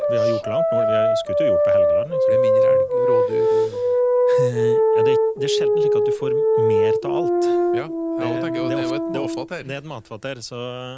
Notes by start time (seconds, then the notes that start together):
0.00 D5
0.43 E5
1.26 D5
2.10 C5
2.88 B4
3.28 A4
3.71 B4
4.52 A4
5.36 G#4
6.19 A4
7.02 F4
7.84 E4